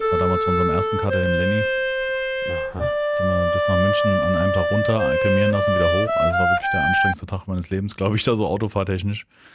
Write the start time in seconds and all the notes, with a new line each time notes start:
0.00 A4
1.08 C5
2.79 D5
4.97 C5
5.51 D5
6.06 E5
6.31 F5
6.61 G5